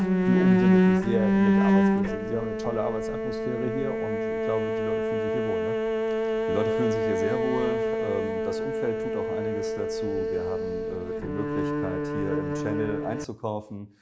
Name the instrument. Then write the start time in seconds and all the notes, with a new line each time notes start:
cello
0.00 F#3
1.02 G3
2.07 A3
11.22 D3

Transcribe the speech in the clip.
Hier oben sind wirklich sehr nette Arbeitsplätze. Sie haben eine tolle Arbeitsatmosphäre hier und ich glaube, die Leute fühlen sich hier wohl, ne? Die Leute fühlen sich hier sehr wohl. Ähm, das Umfeld tut auch einiges dazu. Wir haben äh, die Möglichkeit, hier im Channel einzukaufen.